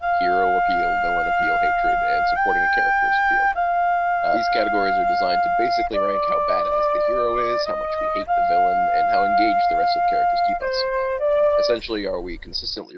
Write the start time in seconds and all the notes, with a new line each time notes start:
0.00 F5
2.35 G5
3.54 F5
5.92 D5
7.64 D#5
8.27 F5
10.60 C5
11.19 D5